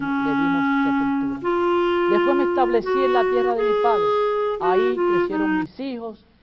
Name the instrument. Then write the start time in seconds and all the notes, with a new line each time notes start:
clarinet
0.00 C#4
1.41 F4
2.82 F#4
3.55 G#4
4.59 F#4
4.94 F4
5.28 D#4